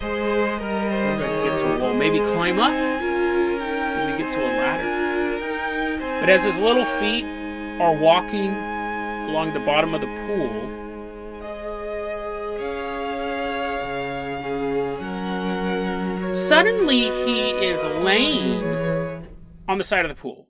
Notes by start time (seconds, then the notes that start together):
0.00 G#3 G#4 C5 D#5
0.58 G3 A#4
0.89 C5
1.17 D#3 G#4 C#5
1.51 G4
1.80 G#3 G#4 C5
2.40 C4 D#4 G#5
2.98 C#4 F4 A#4
3.59 D#4 G5
4.19 C4 C5 G#5
4.77 D4 F4 A#4
5.39 D#4 G5
5.99 C4 C5 G#5
6.59 A#3 C#5 G5
7.20 G#3 C5 G#5
11.40 G#4 D#5
12.58 C#4 C#5 F5
13.81 C#3
14.39 C#4 G#4
14.98 F#3 A#4 F#5
16.17 F#4 C#5
16.81 B3 B4 D#5
17.71 A#3
17.98 G#3 G#4
18.31 F#3
18.60 E3 C#5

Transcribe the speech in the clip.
Maybe I could get to a wall. Maybe climb up. Maybe get to a ladder. But as his little feet are walking along the bottom of the pool, suddenly he is laying on the side of the pool.